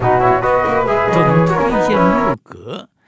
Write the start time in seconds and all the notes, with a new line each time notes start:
0.00 B2 D#4 F#4 B4
0.20 E4 C#5
0.41 B3 F#4 B4 D#5
0.66 A#3
0.85 G#3 G#4 E5
1.08 F#3 D#5
1.26 E3 C#5
1.48 F#4 A#4
1.58 A#3 C#4
1.70 B3 D#4 B4
1.92 C#4 E4 C#5
2.16 A#4